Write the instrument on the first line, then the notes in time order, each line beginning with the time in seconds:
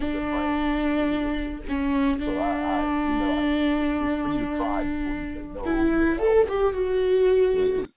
viola
0.00 D4
1.68 C#4
2.19 D4
5.65 E4
6.19 A4
6.49 G4
6.73 F#4